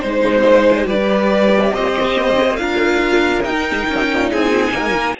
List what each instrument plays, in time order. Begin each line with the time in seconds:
0.00 cello G#3, viola D#4, violin C5
0.85 cello G3, viola G4, violin B4 D5
1.72 cello C4, violin C5 D#5
2.56 cello D4, viola F4, violin A#4 F5
3.44 viola D#4, cello D#4, violin G5
3.89 cello C#4
4.30 cello C4, violin G#4 G#5
4.71 cello A#3, violin A#4